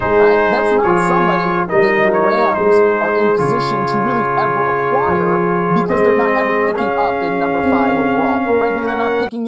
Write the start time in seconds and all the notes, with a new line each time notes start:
0.00 G#3 D#4 G#4 C5
0.82 F3 F4 C#5
1.68 G3 D#4 A#4 D#5
2.12 C#5
2.54 G#3 G#4 C5
3.37 C#3 F4 C#5
5.06 F3
5.88 G#3 C4 D#5
6.75 C#4 F5
7.62 C4
8.45 A#3 A#4
8.86 F#5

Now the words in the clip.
right? That's not somebody that the Rams are in position to really ever acquire because they're not ever picking up in number five overall. Frankly, they're not picking